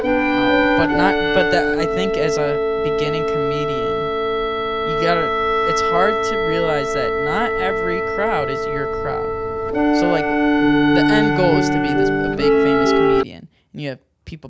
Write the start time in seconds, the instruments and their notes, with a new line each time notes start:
0.00 tuba B3, clarinet D4, horn B4, oboe G5
0.47 tuba C#4
0.88 tuba D4, horn A4, oboe F#5
1.76 tuba A3, clarinet C#4, oboe E5
9.72 tuba D4, clarinet D4, oboe F#5
10.60 tuba D3
11.49 tuba F#3
11.94 tuba G3
12.37 tuba A3, clarinet C#4, oboe E5
12.82 horn G4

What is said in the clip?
um but not but that i think as a beginning comedian you got to it's hard to realize that not every crowd is your crowd. So like the end goal is to be this a big famous comedian and you have people